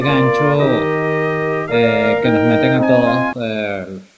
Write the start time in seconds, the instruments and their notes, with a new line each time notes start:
0.00 tuba A#3, trombone F4, horn A#4, trumpet D5
0.58 tuba D#3, trombone G4, trumpet D#5
1.67 tuba A#3, trombone A#4, horn D5, trumpet F5
2.22 tuba D#4, horn D#5, trumpet G5
2.77 tuba C4, trombone D#4, trumpet G#5
3.05 trombone F4